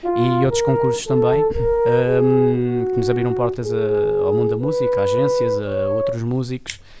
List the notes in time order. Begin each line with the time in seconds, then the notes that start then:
0.03 F4
0.49 A#4
1.05 A4
1.54 A#4
2.05 G#4
2.54 F#4
3.61 G#4
4.60 B4
5.64 C#5